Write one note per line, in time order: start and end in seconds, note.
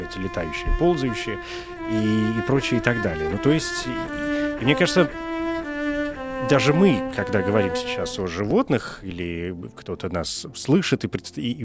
0.00 1.77 F4
1.77 2.02 E4
2.02 2.53 F4
2.59 2.82 E4
2.82 3.06 F4
3.06 3.32 G4
3.33 3.59 E4
3.59 3.83 F4
3.83 4.06 E4
4.06 4.58 D4
4.63 4.84 C4
4.84 5.10 D4
5.12 5.63 E4
5.63 6.14 D4
6.15 7.15 C4
7.15 8.18 B3